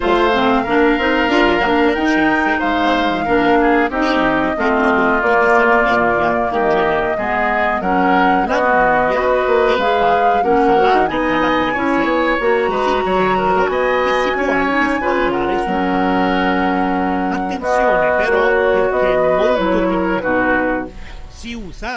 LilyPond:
<<
  \new Staff \with { instrumentName = "flute" } { \time 4/4 \tempo 4 = 92 f''2. g''4 | f''2 dis''2 | d''2 dis''2 | fis''4 dis''2 f''4 |
fis''4 gis''2 ais''4~ | ais''4 gis''2~ gis''8 fis''8~ | fis''2. dis''4 | cis''4 dis''4 cis''4 b'4 | }
  \new Staff \with { instrumentName = "oboe" } { \time 4/4 c''4 ais'2. | c''4 ais'8 gis'8 g'4 f'4~ | f'2 g'4 gis'4 | ais'4 fis'4 b'2 |
ais'4 dis''4 cis''4. b'8 | cis''8 ais'8 dis''4 cis''4 b'8 ais'8~ | ais'2. fis'4~ | fis'4. b'4 ais'8 fis'4 | }
  \new Staff \with { instrumentName = "clarinet" } { \time 4/4 f'8 c'8 d'8 dis'8 f'8 d'8 dis'4~ | dis'4 d'4 dis'4 c'4 | ais2. b4 | cis'4 b4 fis'4 gis'4 |
cis'8 fis'8 dis'4 e'4 fis'4~ | fis'2~ fis'8 dis'8 f'4 | cis'2. b4 | fis'2 e'4 dis'4 | }
  \new Staff \with { instrumentName = "bassoon" } { \time 4/4 a4 ais8 c'8 d'8 ais8 dis'4 | gis4 ais4 c'4 a4 | ais4 ais,4 dis4 gis4 | fis4 b4. ais8 gis4 |
ais8. dis'16 b4 cis'8 b8 ais8 gis8 | fis4 b4 cis'4 cis4 | fis2. b4 | ais4 b4 fis4 b,4 | }
>>